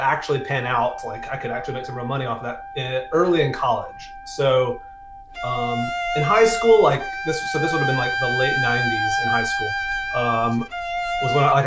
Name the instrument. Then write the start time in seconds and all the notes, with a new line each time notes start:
violin
0.00 G5
5.35 F5
6.99 G5
10.70 F5